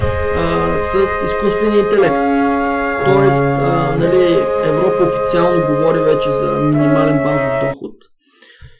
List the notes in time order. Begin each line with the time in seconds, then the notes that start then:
0.00 G#3 G#4 C5 D#5
1.97 C#4 C#5 F5
3.02 C#3
3.98 G#3 C5 D#5
6.72 C#4 C#5 E5
7.26 D#4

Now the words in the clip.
а, с изкуствения интелект. Тоест, а, нали, Европа официално говори вече за минимален базов доход,